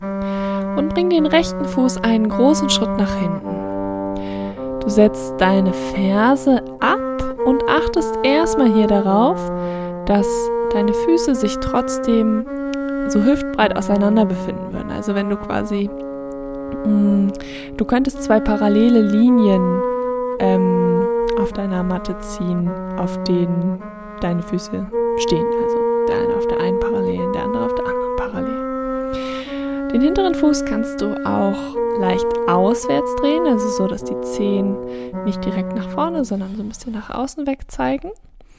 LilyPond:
\new Staff \with { instrumentName = "bassoon" } { \time 4/4 \tempo 4 = 53 g4 fis4 g4 g,4 | c2 c'8 ais8 a4 | f4 ais4 c'4 cis'4 | fis4 gis4 cis2 |
cis'4 b4 ais4 gis4 | fis4 gis4 ais2 | b4 c'4 cis'2 | ais4 b4 b,4 fis4 | }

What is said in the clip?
und bring den rechten Fuß einen großen Schritt nach hinten. Du setzt deine Ferse ab und achtest erstmal hier darauf, dass deine Füße sich trotzdem so hüftbreit auseinander befinden würden. Also wenn du quasi, mh, mm, du könntest zwei parallele Linien ähm, auf deiner Matte ziehen, auf denen deine Füße stehen. Also der eine auf der einen Parallelen, der andere auf der anderen Parallelen. Den hinteren Fuß kannst du auch leicht auswärts drehen, also so, dass die Zehen nicht direkt nach vorne, sondern so ein bisschen nach außen weg zeigen.